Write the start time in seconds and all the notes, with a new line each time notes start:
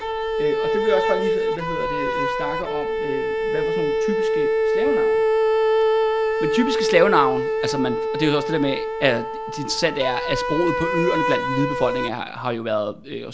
0.00 A4
1.58 B4
2.65 A4
9.99 B4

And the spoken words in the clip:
Øh, og det vil jeg også bare lige, hvad hedder det, øh, snakke om, øh, hvad for sådan nogle typiske slavenavne. Men typiske slavenavn, altså man, og det er jo også det der med, at det interessante er, at sproget på øerne blandt den hvide befolkning er, har jo været øh,